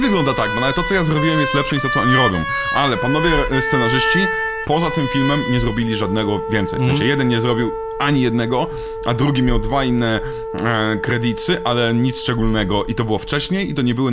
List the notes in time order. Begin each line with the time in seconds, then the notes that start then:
0.00 B4
1.15 C5
1.75 D5
2.32 C#5
2.93 B4
3.51 A4
4.71 B4
5.80 A4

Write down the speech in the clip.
wygląda tak, bo nawet to, co ja zrobiłem, jest lepsze niż to, co oni robią. Ale panowie e, scenarzyści poza tym filmem nie zrobili żadnego więcej. W sensie jeden nie zrobił ani jednego, a drugi miał dwa inne e, kredyty, ale nic szczególnego i to było wcześniej i to nie były